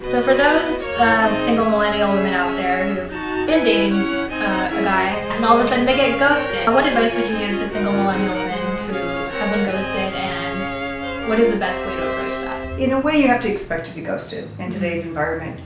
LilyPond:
<<
  \new Staff \with { instrumentName = "violin" } { \time 4/4 \tempo 4 = 150 dis''2 cis''4 dis''4 | e''2.~ e''8. a''16~ | a''8. gis''4 fis''4 gis''8 fis''8 e''16~ | e''8. dis''2 f''4 g''16~ |
g''8. gis''2~ gis''8 fis''8.~ | fis''2~ fis''16 f''4 fis''8.~ | fis''16 gis''4 f''2~ f''8.~ | f''4 e''2. | }
  \new Staff \with { instrumentName = "violin" } { \time 4/4 b'2 cis''4 gis'4~ | gis'2.~ gis'8. fis'16~ | fis'8. b'4 cis''4 dis''4 gis'16~ | gis'16 ais'8 c''2 cis''4~ cis''16~ |
cis''8. dis''8 c''8 cis''8 dis''4 ais'8.~ | ais'16 gis'8 ais'8 c''4 cis''4.~ cis''16~ | cis''16 dis''4 cis''2~ cis''16 c''8 | ais'4 c''2. | }
  \new Staff \with { instrumentName = "viola" } { \time 4/4 fis'2~ fis'8 e'8 dis'4 | cis'2.~ cis'8. fis'16~ | fis'8. e'2 dis'4 e'16~ | e'16 fis'8 gis'2. ais'16~ |
ais'8. gis'8 fis'8 f'8 dis'8 f'8 fis'8 f'16~ | f'16 dis'4 gis'2 ais'8.~ | ais'16 gis'2.~ gis'8. | g'8 f'8 g'2. | }
  \new Staff \with { instrumentName = "cello" } { \time 4/4 b,4 b4 ais4 c'4 | cis'2.~ cis'8. dis'16~ | dis'8. e'4 cis'4 c'4 cis'16~ | cis'8. gis2 cis'4 c'16~ |
c'16 ais8 c'8 gis8 ais8 c'8 cis'8 dis'8 cis'16~ | cis'16 c'8 ais8 gis4 cis'4 c'8 ais16~ | ais16 c'4 cis'2~ cis'8.~ | cis'4 c'2. | }
>>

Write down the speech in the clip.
So, for those uh, single millennial women out there who've been dating uh, a guy and all of a sudden they get ghosted, what advice would you give to single millennial women who have been ghosted and what is the best way to approach that? In a way, you have to expect to be ghosted in today's environment.